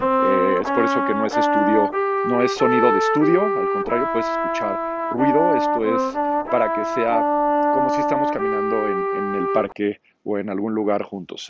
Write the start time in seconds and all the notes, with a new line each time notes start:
0.00 C4
0.65 C#4
1.30 D4
1.92 G4
2.58 A4
3.21 G4
3.88 E4
5.17 D4
5.82 C4
6.13 D4
6.46 E4
7.09 D4
8.38 G4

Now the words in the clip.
Eh, es por eso que no es estudio, no es sonido de estudio, al contrario, puedes escuchar ruido. Esto es para que sea como si estamos caminando en, en el parque o en algún lugar juntos.